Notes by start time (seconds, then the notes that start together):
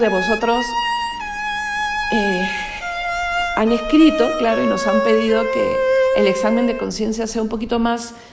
0.00 G#5
0.40 A#5
1.19 G#5
2.80 F5
3.66 D#5
4.49 C#5
5.27 C5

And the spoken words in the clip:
de vosotros eh, han escrito, claro, y nos han pedido que el examen de conciencia sea un poquito más,